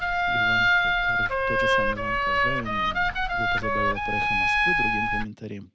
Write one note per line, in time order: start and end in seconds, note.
0.00 1.29 F5
1.29 1.95 C5
1.96 2.62 C#5
2.64 2.94 D#5
2.94 3.11 F5
3.15 3.28 F#5
3.28 3.61 F5
3.61 3.94 C#5
3.94 5.24 G#5